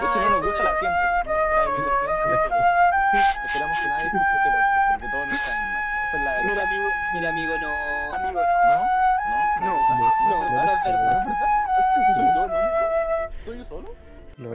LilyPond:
\new Staff \with { instrumentName = "flute" } { \time 4/4 \tempo 4 = 144 cis''4 dis''4 f''4 dis''4 | cis''4 dis''4 f''4 g''4 | gis''2 g''2 | gis''1~ |
gis''2.~ gis''8 fis''8 | f''4 fis''4 gis''4 a''4~ | a''4 gis''4 fis''4 gis''4 | fis''2 e''2 | }